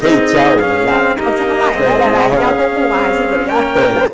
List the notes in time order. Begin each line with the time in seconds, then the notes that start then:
0.00 C4 D#4 G#4 D#5
0.59 C#4 F5
0.88 C4
1.15 A#3 D#4 G4 D#5
1.73 G#3 C4 G#4
2.31 C#4 F5
2.91 C4
3.48 A#3 A#4 G5